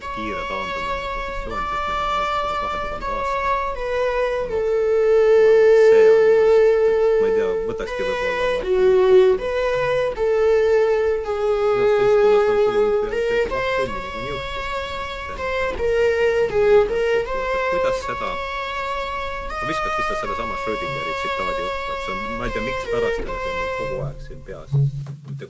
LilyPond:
\new Staff \with { instrumentName = "viola" } { \time 4/4 \tempo 4 = 80 cis''2 d''2 | cis''4 b'4 a'2~ | a'2~ a'8 b'4 fis'8~ | fis'8 b'4 a'4. gis'4~ |
gis'4. ais'8 c''8 cis''4.~ | cis''8 c''8 ais'4 gis'8 ais'8 c''4 | cis''2 dis''4 cis''4~ | cis''2 c''8 ais'8 c''4 | }